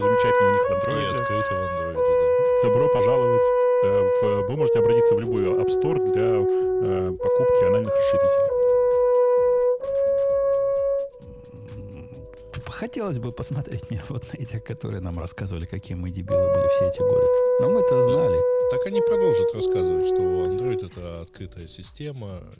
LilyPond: \new Staff \with { instrumentName = "horn" } { \time 4/4 \tempo 4 = 92 b'4 cis''2 b'4~ | b'2. ais'4 | fis'2. b'4 | cis''4 b'2 cis''4~ |
cis''4 b'2.~ | b'1~ | b'4 cis''4 b'2~ | b'4 ais'4 fis'2 | }